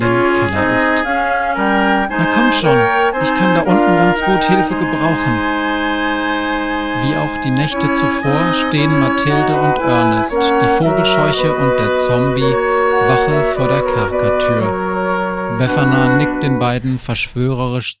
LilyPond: <<
  \new Staff \with { instrumentName = "flute" } { \time 4/4 \tempo 4 = 115 cis''4 dis''4 f''4 g''4 | gis''4 g''4 gis''4 f''4 | g''4 gis''2.~ | gis''1~ |
gis''4.~ gis''16 fis''4 gis''4 fis''16~ | fis''8. e''4 dis''2 cis''16~ | cis''8. fis''8. e''8 d''8 cis''8 d''4 | cis''2 b'2 | }
  \new Staff \with { instrumentName = "oboe" } { \time 4/4 gis'2. ais'4 | c''4 cis''4 c''4 ais'4~ | ais'4 c''2.~ | c''2~ c''8. cis''4 dis''16~ |
dis''8. cis''4. b'4. cis''16~ | cis''8. ais'4 b'2 cis''16~ | cis''2 b'8 ais'8 b'4 | ais'2 fis'2 | }
  \new Staff \with { instrumentName = "clarinet" } { \time 4/4 f'4 dis'4 cis'2 | dis'4 ais'4 dis'4 f'4 | dis'1~ | dis'2~ dis'8. e'4 dis'16~ |
dis'8. e'4 fis'4 e'4 cis'16~ | cis'8. fis'2.~ fis'16~ | fis'1~ | fis'2 d'2 | }
  \new Staff \with { instrumentName = "bassoon" } { \time 4/4 cis'4 c'4 cis'4 g4 | gis4 ais4 c'4 d'4 | dis'4 gis2.~ | gis2~ gis8. cis'4 c'16~ |
c'8. cis'4 dis'4 e'4 ais16~ | ais8. fis4 b2 ais16~ | ais2 b4 b,4 | fis2 b,2 | }
>>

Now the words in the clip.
den Keller ist. Na komm schon, ich kann da unten ganz gut Hilfe gebrauchen. Wie auch die Nächte zuvor stehen Mathilde und Ernest, die Vogelscheuche und der Zombie, Wache vor der Kerkertür. Befana nickt den beiden verschwörerisch